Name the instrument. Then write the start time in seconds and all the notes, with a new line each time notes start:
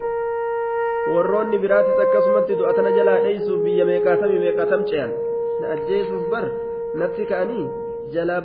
horn
0.00 A#4
1.67 C5
2.49 A#4
3.36 G#4
5.00 A#4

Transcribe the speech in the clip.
Warroonni biraatis akkasumatti du'a tana jalaa dheeysuuf biyya meeqaatamii meeqaatam ce'an? Na ajjeesuuf bar? Natti ka'anii jalaa